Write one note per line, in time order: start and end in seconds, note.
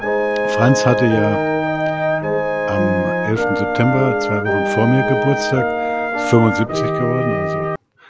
0.00 1.11 G#3
0.00 3.35 D#4
0.00 1.09 C5
0.00 1.09 G#5
1.09 2.22 D#3
1.09 1.65 A#4
1.09 2.21 G5
1.65 2.21 D#5
2.22 2.75 G#3
2.22 3.33 C5
2.22 3.33 G#5
2.75 3.31 F3
3.33 3.90 A#3
3.33 4.44 D4
3.33 7.76 A#4
3.33 4.44 F5
3.90 4.46 G#3
4.44 5.00 G3
4.44 6.11 D#4
4.44 5.54 G5
5.00 5.55 G#3
5.54 6.66 A#3
5.54 6.66 F5
6.13 6.69 D4
6.68 7.76 D#3
6.68 7.76 G4
6.68 7.76 D#5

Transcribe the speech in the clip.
Franz hatte ja am 11. September, zwei Wochen vor mir Geburtstag, 75 geworden, also